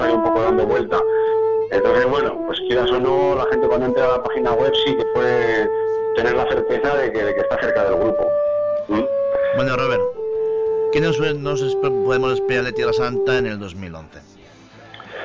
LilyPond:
\new Staff \with { instrumentName = "horn" } { \time 4/4 \tempo 4 = 142 e'4 fis'8 gis'8 a'2 | b'4 a'8 e'8 fis'2 | a'4 b'4 a'2~ | a'1~ |
a'4 cis''4 d''2~ | d''4 cis''2 b'4 | a'2. g'4~ | g'2 a'4 g'4 | }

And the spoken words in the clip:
ahí un poco dando vuelta. Entonces bueno, pues quieras o no, la gente cuando entra a la página web sí que puede tener la certeza de que, está cerca del grupo. ¿Mm? Bueno, Robert, ¿qué nos, podemos esperar de Tierra Santa en el 2011?